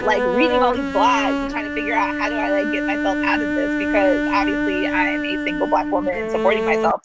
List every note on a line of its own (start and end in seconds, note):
0.00 0.74 B3
0.74 1.50 C#4
1.50 6.12 D4
6.13 6.90 A3